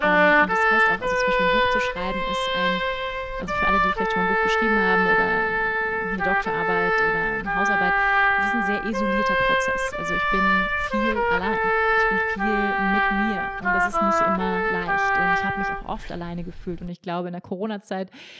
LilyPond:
\new Staff \with { instrumentName = "oboe" } { \time 4/4 \tempo 4 = 121 d'4 a'4 b'2 | c''2. d''4 | a'1~ | a'8 g'8 a'2 g'4~ |
g'2 c''2 | d''2 c''8 ais'8 a'4~ | a'4 g'2~ g'8 f'8 | e'4 a'4 g'2 | }